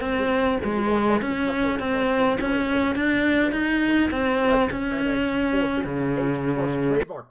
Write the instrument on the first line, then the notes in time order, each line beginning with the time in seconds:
cello
0.00 C4
0.64 G#3
1.21 C#4
1.79 C4
2.40 C#4
2.95 D4
3.51 D#4
4.11 C4
4.71 C#4
5.84 C#3